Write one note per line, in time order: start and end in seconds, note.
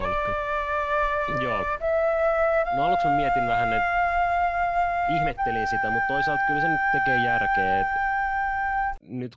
0.00 1.79 D5
1.80 2.64 E5
2.64 5.32 F5
5.36 8.95 G5